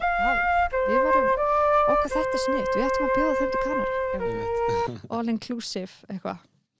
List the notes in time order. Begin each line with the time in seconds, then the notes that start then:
0.00 F5
0.72 C5
1.36 D5
2.09 C5
4.19 A#4